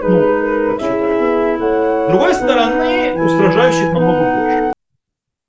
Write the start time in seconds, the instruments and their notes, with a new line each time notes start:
0.00 tuba G#3, clarinet D#4, horn B4, flute B4
0.40 horn A#4
0.78 tuba C#4, clarinet E4, horn G#4, flute E5
1.19 tuba B3
1.59 tuba A3, horn C#5, flute F#5
2.38 tuba B3, clarinet D#4, horn B4
3.13 tuba E3, clarinet E4, flute G#5
3.93 tuba B3, clarinet D#4, flute F#5
4.35 horn A4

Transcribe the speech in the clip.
Тнура, так считает. С другой стороны, устражающих намного больше.